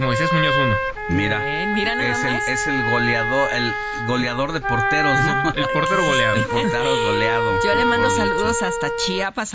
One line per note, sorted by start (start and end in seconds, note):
0.00 0.92 C5
0.95 4.61 G#4
4.61 5.53 G4
5.55 6.47 C5
6.47 9.24 A#4